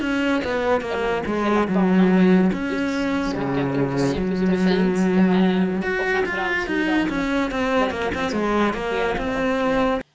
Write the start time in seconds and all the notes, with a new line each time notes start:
0.00 C#4
0.44 B3
0.80 A#3
1.26 G#3
1.67 F#3
2.53 C#4
3.35 C#3
4.16 F#3
5.81 F#4
6.25 F4
6.67 D#4
7.09 C#4
7.50 C4
7.90 A#3
8.14 C4
8.32 G#3
8.73 A#3
9.17 C4